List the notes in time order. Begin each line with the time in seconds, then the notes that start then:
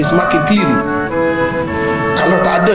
0.00 F#3 A3 F#4 D5
0.26 G#3 B3
0.54 A3 C#4 E4 C#5
0.80 D4 F#4
1.06 E3 E4 G#4 B4
1.65 A3 A4 C#5
2.18 F#3 F#4 D#5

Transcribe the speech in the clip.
semakin keliru. Kalau tak ada